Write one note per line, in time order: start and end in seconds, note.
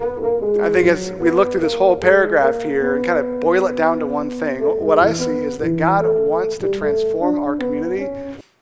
0.00 0.20 B3
0.22 0.40 A#3
0.40 0.80 G#3
0.82 1.20 F#3
1.20 1.60 B3
1.61 2.01 A#3
2.02 2.40 G#3
2.40 2.80 A#3
2.80 4.59 B3
4.59 4.79 A3
4.79 4.99 G#3
5.00 5.18 E3
5.18 5.58 B3
5.62 5.98 E3
5.98 6.58 A3
6.60 6.80 G3
6.81 7.20 A3
7.20 7.59 D4
7.59 7.97 B3
7.97 8.37 C#4